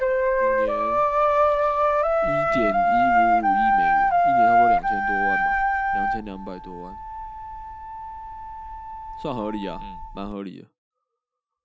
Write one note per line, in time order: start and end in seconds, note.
0.00 0.67 C5
0.67 2.03 D5
2.03 2.71 E5
2.71 3.40 F5
3.42 4.11 G5
4.11 4.80 F5
4.82 6.18 G5
6.18 10.32 A5